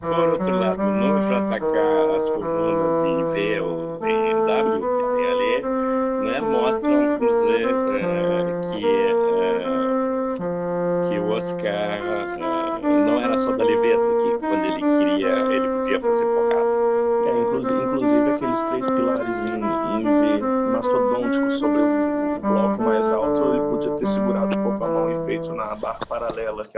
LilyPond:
\new Staff \with { instrumentName = "bassoon" } { \time 4/4 \tempo 4 = 75 e8 fis8 g4 dis4 e4~ | e4 a4 b4 c'4 | a8 d'8 ais8 c'8 f4 ais4 | c'4 f2 f'8 e'8 |
d'8 c'8 ais4 dis'8 d'8 c'4 | ais2 c'8 d'8 e'8 c'8 | f'8 e'8 d'8 c'8 b8 cis'8 d'4 | g8 a8 d4 g4 e4 | }